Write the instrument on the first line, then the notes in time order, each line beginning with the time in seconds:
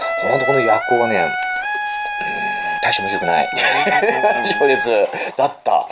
trumpet
0.00 E5
0.81 F#5
1.61 G#5
3.22 F#5
4.05 G#5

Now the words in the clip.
ほんとこの夜行はね、うん大して面白くない。小説だった。